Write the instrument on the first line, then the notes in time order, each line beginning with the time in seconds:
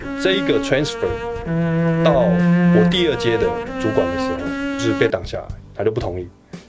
cello
0.03 C#4
0.73 A#3
1.46 E3
2.19 F3
2.93 A#3
3.67 C4
4.39 C#4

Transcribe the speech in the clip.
这一个 transfer 到我第二阶的主管的时候，就是被挡下来，他就不同意，